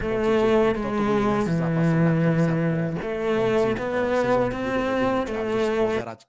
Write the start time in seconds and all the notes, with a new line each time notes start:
0.01 A3
0.75 G#3
1.46 E3
3.02 A3
3.77 B3
4.51 C4
5.27 A3